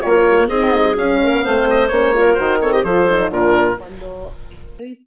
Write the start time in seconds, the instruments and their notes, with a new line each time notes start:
0.00 bassoon A#3, horn F4, oboe C#5
0.06 clarinet A#4
0.47 bassoon C4, horn D#4, clarinet G#4, oboe D#5
0.97 bassoon C#4, horn C#4, oboe F5
1.22 clarinet A#4
1.42 bassoon A3, horn C4, clarinet C5
1.70 oboe D#5
1.87 bassoon A#3, horn C#4, oboe C#5
2.13 horn F4, clarinet A#4
2.33 bassoon D#3, horn F#4, oboe C5
2.61 horn C4, clarinet A4, oboe C#5
2.72 clarinet G4, oboe D#5
2.83 bassoon F3, horn F4, clarinet A4, oboe C5
3.10 horn D#4
3.30 bassoon A#2, horn D4, clarinet F4, oboe A#4